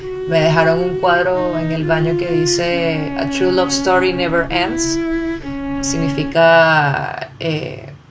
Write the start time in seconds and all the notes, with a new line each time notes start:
0.00 F#4
1.33 D#4
1.81 F4
2.70 C#4
4.50 E4
5.43 C#4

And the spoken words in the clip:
Me dejaron un cuadro en el baño que dice A True Love Story Never Ends. Significa eh,